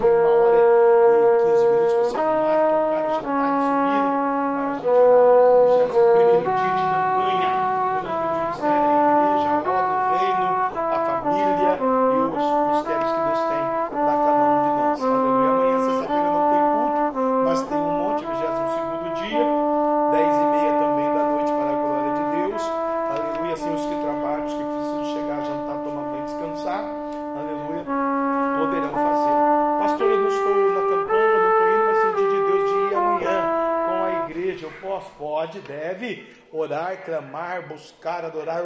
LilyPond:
\new Staff \with { instrumentName = "trombone" } { \time 4/4 \tempo 4 = 56 ais2 dis'4 cis'4~ | cis'8 b4 ais8 fis'4. e'8 | d'4 fis'4 e'8 d'8 c'8 d'8 | e'4 d'4 c'4 d'4 |
c'8 d'8 e'4 d'2~ | d'4 e'4 d'2~ | d'2 cis'4 d'4 | g'4 a'4 g'8. f'16 e'4 | }